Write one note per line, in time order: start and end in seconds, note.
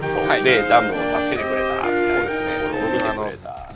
0.00 0.45 D#3
0.00 0.92 D#4
0.00 0.47 G4
0.00 0.47 G5
0.47 0.91 G#3
0.47 0.93 C5
0.47 0.91 F5
0.91 1.37 A#3
0.91 1.38 D4
0.91 1.38 D5
0.91 1.35 G5
1.35 1.82 C4
1.35 1.82 G4
1.35 1.83 C5
1.35 1.81 D#5
1.82 2.27 D4
1.82 2.26 F4
1.82 2.74 A#4
1.82 2.28 F5
2.26 3.16 D#4
2.26 2.75 D#4
2.26 2.73 G5
2.73 3.17 C4
2.73 3.17 C5
2.73 3.17 A5